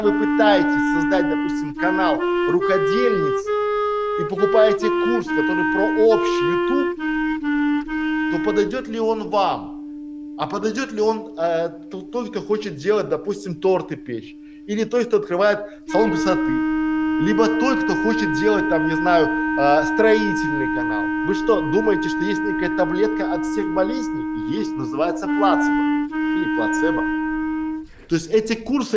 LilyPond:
\new Staff \with { instrumentName = "clarinet" } { \time 4/4 \tempo 4 = 69 d'2 dis'8 f'8 g'4 | gis'4 g'8 f'8 dis'4 f'4 | dis'8 d'8 dis'4 d'2~ | d'1~ |
d'2~ d'16 dis'4.~ dis'16~ | dis'1~ | dis'1~ | dis'4 d'4 dis'2 | }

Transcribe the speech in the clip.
вы пытаетесь создать, допустим, канал рукодельницы и покупаете курс, который про общий YouTube, то подойдет ли он вам? А подойдет ли он э, тот, кто хочет делать, допустим, торты печь? Или тот, кто открывает салон красоты? Либо тот, кто хочет делать там, не знаю, э, строительный канал. Вы что, думаете, что есть некая таблетка от всех болезней? Есть, называется плацебо или плацебо. То есть эти курсы